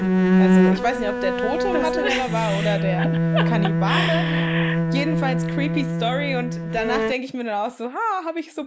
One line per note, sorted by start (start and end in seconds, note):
0.00 0.75 F#3
0.76 2.26 B3
2.26 6.76 E3
6.76 7.12 A3